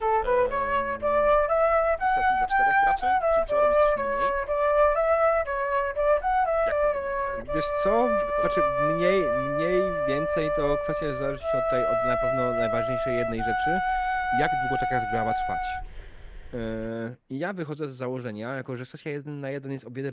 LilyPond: \new Staff \with { instrumentName = "flute" } { \time 4/4 \tempo 4 = 121 a'8 b'8 cis''4 d''4 e''4 | fis''4 g''4 fis''8 e''8 d''4 | cis''4 d''4 e''4 cis''4 | d''8 fis''8 e''8 d''8 cis''4 d''4~ |
d''1~ | d''2. e''4~ | e''2. fis''4~ | fis''1 | }